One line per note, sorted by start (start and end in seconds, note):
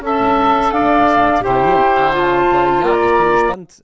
0.00 0.71 C#4
0.00 1.40 A4
0.00 0.74 E5
0.00 0.72 A5
0.71 1.41 D4
0.71 1.44 D5
0.71 1.42 F5
1.40 2.15 E4
1.40 2.11 G4
1.40 2.85 C5
1.40 2.14 G5
2.11 3.52 F4
2.11 2.82 F4
2.11 2.87 A5
2.82 3.52 A#3
2.82 3.54 D5
2.82 3.54 A#5